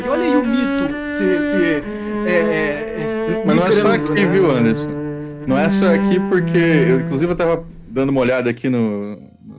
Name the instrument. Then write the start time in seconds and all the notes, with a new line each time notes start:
cello
0.00 B3
0.44 C#4
0.90 D4
1.83 G#3
2.75 A3
3.65 D3
5.48 G3
6.36 E3